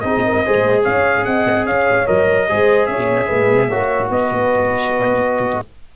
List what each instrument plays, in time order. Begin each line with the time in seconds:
0.00 tuba C4, trombone D#4, horn G#4, trumpet D#5
0.25 horn A#4
0.45 tuba G#3, trombone G#4, horn C5
0.82 tuba C#4, horn C#5, trumpet F5
1.24 tuba C4, horn D#5, trumpet F#5
1.65 tuba C#4, horn C#5, trumpet F5
2.06 tuba F#3, trombone A#4, trumpet D#5
2.48 tuba G#3, trombone G#4, horn C5
2.86 tuba C#4, horn C#5, trumpet E5
3.26 tuba G#3, horn B4
3.68 tuba A#3, trombone F#4, horn C#5
4.09 tuba B3, horn B4, trumpet D#5